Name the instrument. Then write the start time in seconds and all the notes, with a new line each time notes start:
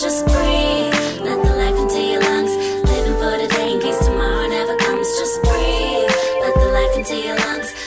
horn
0.00 D4
1.19 G4
2.93 A4
3.51 A#4
5.89 C5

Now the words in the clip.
Just breathe. Let the life into your lungs. Living for today in case tomorrow never comes. Just breathe. Let the life into your lungs.